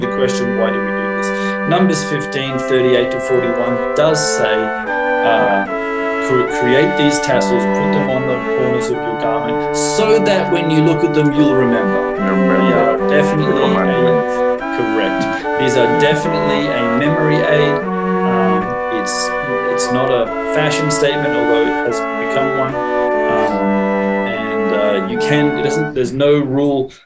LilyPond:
<<
  \new Staff \with { instrumentName = "trumpet" } { \time 4/4 \tempo 4 = 74 d''2. e''4~ | e''4 fis''4 g''4 e''4 | fis''4 e''2 fis''4~ | fis''2 d''4 e''4 |
d''2 g''4 fis''4 | e''4 d''4 cis''4 d''4~ | d''4 e''4 fis''4 e''4 | d''4 e''2 fis''4 | }
  \new Staff \with { instrumentName = "horn" } { \time 4/4 b'2. c''4~ | c''2 b'4 a'4~ | a'4 b'4 a'2~ | a'2 g'2~ |
g'4. fis'8 e'4 a'4 | b'8 cis''8 fis'8 gis'8 ais'4 b'4~ | b'4 a'2~ a'8 g'8 | fis'4 b'4 a'2 | }
  \new Staff \with { instrumentName = "trombone" } { \time 4/4 g'1~ | g'4 a'4 d'4 e'4 | d'2 cis'4 d'4~ | d'2. c'4 |
b8 c'8 b4 e'4 d'4~ | d'8 cis'8 d'8 e'8 fis'2 | g'8 fis'8 e'4 d'4 cis'4 | d'2 cis'4 a4 | }
  \new Staff \with { instrumentName = "cello" } { \time 4/4 g2. c'4 | b4 a4 b4 cis'4 | d'4 g4 a4 d4~ | d2 b4 c'4 |
g8 a8 b4 cis'4 d'4 | gis8 ais8 b4 fis4 b4~ | b4 cis'4 d'4 a4 | b8 a8 g4 a4 d4 | }
>>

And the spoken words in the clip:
the question, why do we do this? Numbers 15, 38 to 41 does say, uh, create these tassels, put them on the corners of your garment so that when you look at them, you'll remember. You remember. They are definitely the commandments. Correct. These are definitely a memory aid. Um, it's it's not a fashion statement, although it has become one. Um, and uh, you can it doesn't there's no rule